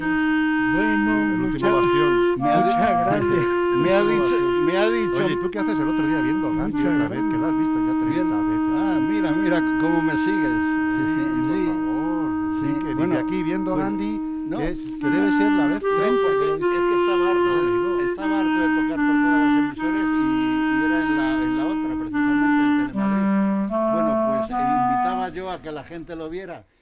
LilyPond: \new Staff \with { instrumentName = "clarinet" } { \time 4/4 \tempo 4 = 76 dis'2 f'4 ais4 | f'2. dis'4~ | dis'8 d'8 dis'2.~ | dis'1~ |
dis'2. d'4 | g'4 f'2 dis'4 | d'4 dis'2. | d'4 g4 a4 b4 | }